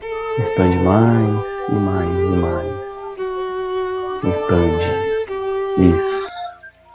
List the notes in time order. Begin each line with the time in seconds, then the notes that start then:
0.01 A4
1.08 G4
3.17 F#4
4.22 A4
5.27 G4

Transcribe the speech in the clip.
expande mais e mais e mais. Expande. Isso.